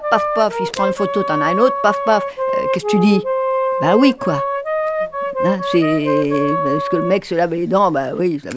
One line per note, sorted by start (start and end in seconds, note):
0.00 0.46 D5
0.48 0.71 A#4
0.74 0.95 C5
0.95 2.33 C#5
2.36 2.79 C5
2.79 3.23 G#4
3.23 4.15 C5
4.17 4.63 C#5
4.63 5.09 D#5
5.09 5.32 C#5
5.32 5.56 C5
5.56 5.79 C#5
5.79 6.02 D#5
6.03 6.26 C5
6.28 7.20 C#5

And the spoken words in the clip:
Paf, paf, il se prend une photo. Tu en as un autre. Paf, paf. Euh, Qu'est-ce que tu dis? Ben oui, quoi. Hein, c'est parce que le mec se lave les dents, bah oui, il se lave